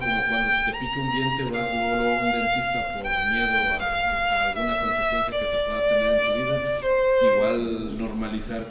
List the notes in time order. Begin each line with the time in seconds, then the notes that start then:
0.00 G5
0.72 A#5
1.53 F5
3.03 G5
3.79 F5
4.55 E5
5.31 D5
6.81 C5